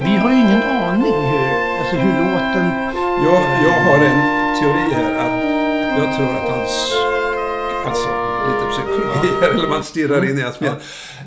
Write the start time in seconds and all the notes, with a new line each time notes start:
0.00 C4 E4 C5 G5
0.48 A#3
0.99 A3 F4 A5
1.47 A#3
1.94 C4 E4 G5
2.93 F4 A5
3.92 D4 A#4
4.90 D#4 G5
5.40 D4
5.88 C4 C5
6.41 A#3
6.89 A3 F4 F5
7.36 D#5
7.88 A#3 A#4 D5
8.38 G#3
8.85 G3 G4 D#5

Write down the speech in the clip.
Vi har ju ingen aning hur, alltså hur låten... Jag, jag har en teori här att jag tror att han, alltså lite psykologi här, eller man stirrar in i hans ben.